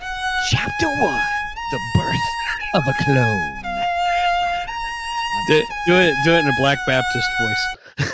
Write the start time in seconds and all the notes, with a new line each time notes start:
0.00 F#5
0.53 G#5
1.55 A#5
2.60 G#5
3.63 F5
4.66 A#5
5.70 G#5
6.72 F#5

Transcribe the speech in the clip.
chapter one, the birth of a clone. Do, do it, do it in a Black Baptist voice.